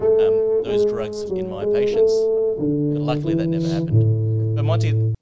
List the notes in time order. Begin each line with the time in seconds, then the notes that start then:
0.00 A3
0.67 G#3
1.28 F#3
1.60 G#3
1.93 A3
2.58 D3
3.24 E3
3.90 A2